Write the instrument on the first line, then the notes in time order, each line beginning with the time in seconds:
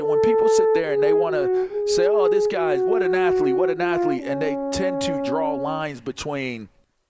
horn
0.00 A4
0.84 G#4
1.26 F#4
1.70 G#4
2.53 F#4
3.77 F4
4.17 C#4